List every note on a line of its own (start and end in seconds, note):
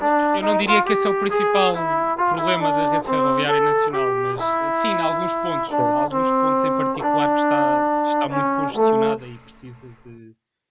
0.00 0.41 D4
0.41 0.63 D#4
0.67 0.85 F4
0.85 1.29 G4
1.30 1.73 G#4
1.74 2.18 E4
2.18 2.38 F4
2.38 2.60 E4
2.60 3.03 D4
3.06 3.47 C4
3.47 3.91 A4
3.92 4.36 G4
4.39 5.70 E4
5.70 6.10 D4
6.10 6.98 C4
7.02 8.30 D4
8.30 8.73 C#4
8.75 9.18 A3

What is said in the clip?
Eu não diria que esse é o principal problema da rede ferroviária nacional, mas sim, em alguns pontos. Certo. Há alguns pontos em particular que está, está muito congestionada e precisa de,